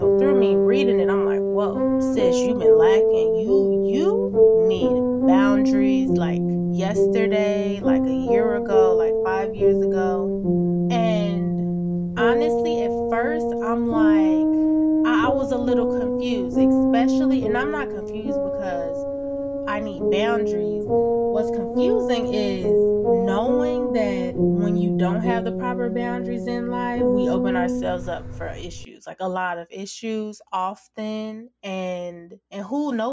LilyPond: \new Staff \with { instrumentName = "tuba" } { \time 4/4 \tempo 4 = 69 g2 c'8 b8 a4 | g4 a8 b8 c'4 f4 | g4 c'8 ais8 a4 g4 | f2 ais2 |
dis'4. cis'8 b4 c'4 | gis4 cis'2 gis4 | ais4 b4 gis8 ais8 b4 | f4 fis2 b4 | }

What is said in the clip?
So through me reading it, I'm like, whoa, sis, you've been lacking. You you need boundaries like yesterday, like a year ago, like five years ago. And honestly, at first I'm like I, I was a little confused, especially, and I'm not confused because I need boundaries, what's confusing is knowing that when you don't have the proper boundaries in life, we open ourselves up for issues, like a lot of issues often and and who no